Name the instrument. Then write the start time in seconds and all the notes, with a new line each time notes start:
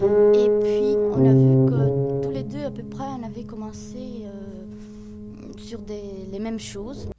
tuba
0.00 G#3
1.14 C3
1.75 C#3
2.33 G#3